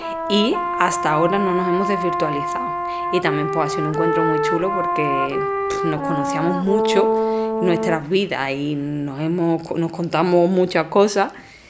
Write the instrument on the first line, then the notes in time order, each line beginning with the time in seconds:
trombone
0.00 E4
0.53 F4
3.24 G4
3.92 A4
4.61 F4
5.30 G4
5.97 C#4
6.64 A3